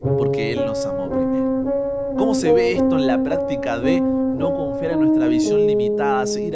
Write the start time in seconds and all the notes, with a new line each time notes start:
0.03 C#3
0.55 C#4
1.10 C4
1.64 C#4
2.15 C4
2.45 A#3
2.75 C4
3.27 C#4
3.83 C4
4.39 C#4
4.90 D#4
5.43 G#3